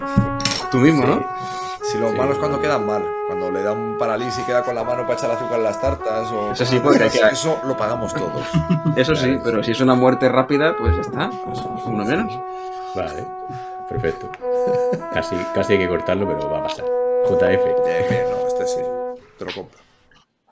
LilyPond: \new Staff \with { instrumentName = "trombone" } { \time 4/4 \tempo 4 = 100 cis'4 fis'2 gis'4~ | gis'2. fis'4 | e'2 fis'4 e'4~ | e'1~ |
e'8 fis'4 gis'4 fis'4.~ | fis'1 | b4 e'2 dis'4 | b1 | }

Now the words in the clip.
tú mismo, ¿no? Si lo Sí, malo es cuando no. quedan mal, cuando le da un parálisis y queda con la mano para echar azúcar en las tartas o Eso sí, porque hay que- eso lo pagamos todos. Eso sí, pero sí. si es una muerte rápida, pues ya está. Eso, Uno menos. Vale, perfecto. Casi, casi hay que cortarlo, pero va a pasar. JF. Bien, bien, no, este sí, te lo compro.